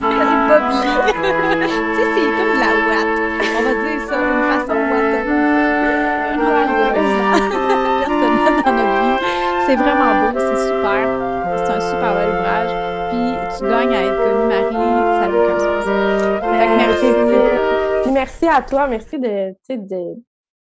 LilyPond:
<<
  \new Staff \with { instrumentName = "flute" } { \time 4/4 \tempo 4 = 106 a'4 b'2 cis''4~ | cis''2.~ cis''16 d''8.~ | d''16 e''4 fis''2 g''8.~ | g''16 ais''4 a''4 ais''4 g''8.~ |
g''16 a''4 g''4 e''4. f''16~ | f''1 | e''2 f''4 d''4 | dis''4 f''8 dis''8 d''4 dis''4 | }
  \new Staff \with { instrumentName = "oboe" } { \time 4/4 e'4. fis'8 gis'4 a'4~ | a'2.~ a'16 fis'8.~ | fis'16 a'2. ais'8 c''16~ | c''16 d''4 dis''4 d''4 c''8.~ |
c''4~ c''16 d''4 c''4.~ c''16~ | c''1~ | c''2. ais'4~ | ais'4 c''4. ais'4. | }
  \new Staff \with { instrumentName = "clarinet" } { \time 4/4 cis'4 b4 e'2~ | e'2.~ e'16 d'8.~ | d'16 cis'4 d'2~ d'8.~ | d'16 g'2 f'4 g'8.~ |
g'16 f'4 d'4 g'4.~ g'16~ | g'16 a'2.~ a'8. | g'2 f'2 | g'4 f'4. g'16 gis'16 g'4 | }
  \new Staff \with { instrumentName = "bassoon" } { \time 4/4 a4 gis4 e4 a4~ | a2.~ a16 b8.~ | b16 a4 d'2 ais8 a16~ | a16 g4 c'4 d'4 e'8.~ |
e'16 f'4 b4 c'4 c8.~ | c16 f2.~ f8. | c'4 ais4 a4 ais8 gis8 | g4 a4 ais4 dis4 | }
>>